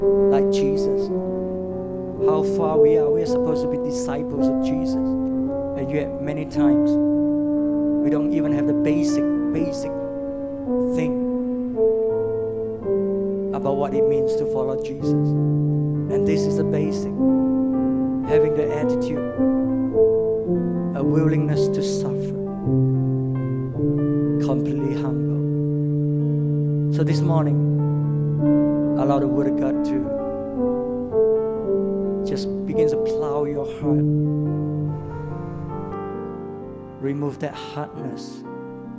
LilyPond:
\new Staff \with { instrumentName = "tuba" } { \time 4/4 \tempo 4 = 55 g4 fis4 g8 a8 b4 | c'4 cis'4 d'2~ | d'8. cis'4 b4 a4 g16~ | g8. a4 d4 g4 c'16~ |
c'8. a8 b8 c'8 a8 f8 d8 g16~ | g8. c4 d2~ d16~ | d2 d'4. cis'8 | b8 a8 g4 a4 d4 | }